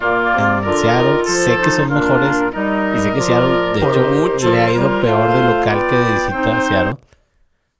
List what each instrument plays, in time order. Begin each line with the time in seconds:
0.00 bassoon A#2, clarinet A#3, oboe F4, flute D5
0.32 bassoon C3
0.61 bassoon D3, clarinet F4, oboe A#4
0.96 bassoon D#3
1.24 bassoon F3, oboe A4, flute C5
1.58 clarinet D#4
1.88 bassoon A#2, clarinet D4, oboe F4, flute A#4
2.52 bassoon G3, clarinet D#4, oboe A#4, flute D#5
3.15 bassoon F3, clarinet F4, flute D5
3.78 bassoon D#3, clarinet G4, flute C5
4.41 bassoon F3, clarinet F4, oboe A4
4.72 bassoon G3, oboe A#4
5.05 bassoon A3, oboe C5, flute F5
5.67 bassoon B3, oboe D5, flute G5
6.30 bassoon C4, clarinet D#4, oboe C5